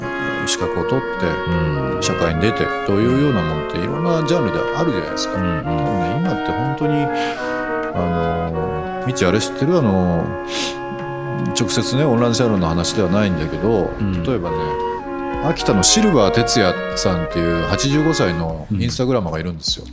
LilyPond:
<<
  \new Staff \with { instrumentName = "flute" } { \time 4/4 \tempo 4 = 104 cis''2. dis''4 | f''4 dis''4.~ dis''16 d''4~ d''16~ | d''8. dis''4 f''4 fis''4 f''16~ | f''8. dis''4 f''4 fis''4 gis''16~ |
gis''1~ | gis''1~ | gis''4 ais''4 gis''4 fis''4 | f''4 dis''2 cis''4 | }
  \new Staff \with { instrumentName = "oboe" } { \time 4/4 gis'4 ais'2~ ais'8 c''8 | cis''4 c''4.~ c''16 ais'4~ ais'16~ | ais'4~ ais'16 a'8 ais'2~ ais'16~ | ais'16 gis'8 fis'4 b'4 cis''4~ cis''16~ |
cis''1~ | cis''1~ | cis''2~ cis''8 b'8 ais'8 c''8 | cis''2 c''4 gis'4 | }
  \new Staff \with { instrumentName = "clarinet" } { \time 4/4 f'2 fis'2 | gis'4. fis'4 f'4.~ | f'8. dis'4 f'4 dis'4 d'16~ | d'8. dis'4 gis'4 fis'4~ fis'16~ |
fis'8. f'2.~ f'16~ | f'1~ | f'4 fis'4 f'4 fis'8 gis'8 | ais'2 gis'8. fis'16 f'4 | }
  \new Staff \with { instrumentName = "bassoon" } { \time 4/4 cis'4 ais4 fis8 f8 dis4 | cis4 gis4 a4 ais4~ | ais8. c'4 d'4 dis'4 ais16~ | ais8. b8 ais8 gis4 ais8 fis8 cis'16~ |
cis'8. cis2. cis'16~ | cis'1~ | cis'4 ais4 cis'4 dis'4 | ais8 gis8 fis8 dis8 gis4 cis4 | }
>>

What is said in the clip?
う資格を取って社会に出てというようなもんっていろんなジャンルであるじゃないですか。多分ね今って本当にあの未知あれ知ってる？あの直接ねオンラインサロンの話ではないんだけど、例えばね 秋田のシルバー哲也さんっていう85歳のインスタグラマーがいるんですよ。